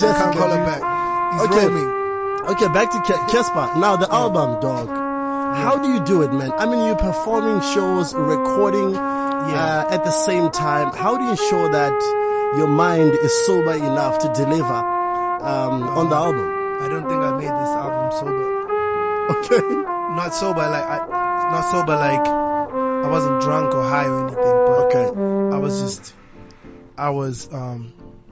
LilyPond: \new Staff \with { instrumentName = "trombone" } { \time 4/4 \tempo 4 = 74 d'8 dis'8 f'4 g'4 f'4~ | f'4 dis'4 cis'2 | dis'4 cis'4 c'4 cis'4 | dis'4 f'8 fis'8 gis'2 |
ais'4 dis'4 f'4 dis'8 f'8 | g'4 c'8 d'8 dis'8 g'8 gis'4 | g'8 f'8 e'4 f'4 d'4 | c'2 b4 g4 | }